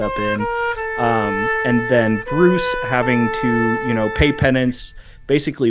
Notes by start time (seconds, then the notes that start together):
0.00 C5
0.38 A#4
0.75 A4
2.26 B4
3.00 A4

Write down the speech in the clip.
up in. Um, and then Bruce having to, you know, pay penance, basically